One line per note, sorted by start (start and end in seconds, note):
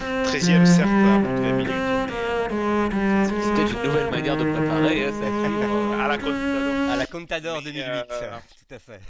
0.00 0.39 C4
0.41 0.81 F3
0.81 1.23 G3
1.23 1.64 C3
1.68 2.09 C4
2.09 2.50 A#3
2.50 2.91 G#3
2.92 3.29 G3
3.29 3.71 G#3
3.71 4.13 A#3
4.14 4.95 D#3
4.95 6.20 G#3
6.20 7.03 C#4